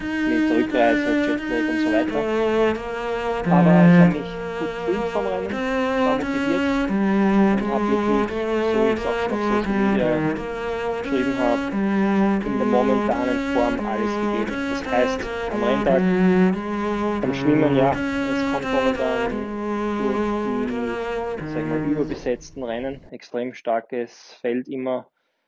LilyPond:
\new Staff \with { instrumentName = "cello" } { \time 4/4 \tempo 4 = 87 dis'4 d'4 dis'4 a4 | ais4 f4 ais2 | c'4 cis'4 g4 gis4 | a4 ais8 gis8 g8 dis8 ais4 |
cis'4 g4 gis4 cis'4 | gis4 cis'8 c'8 ais8 gis8 fis4 | gis4 cis4 cis'4 c'8 ais8 | gis2 ais4 dis4 | }